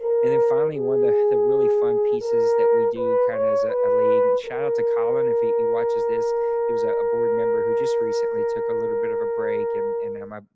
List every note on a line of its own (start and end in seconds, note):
0.00 0.74 A#4
0.74 2.21 G#4
2.21 2.95 A#4
2.95 3.32 B4
3.32 3.68 C#5
3.68 4.42 B4
4.43 10.33 A#4